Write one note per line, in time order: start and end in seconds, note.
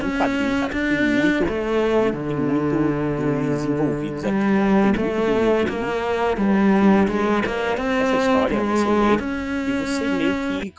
0.00 0.71 C#4
0.72 1.42 D4
1.48 2.13 A3
2.13 4.23 D3
4.23 4.93 G3
4.96 5.67 A3
5.68 6.37 A#3
6.37 7.07 G3
7.07 7.43 G#3
7.46 7.77 A#3
7.77 8.47 C4
8.50 9.19 G#3
9.19 10.60 C#4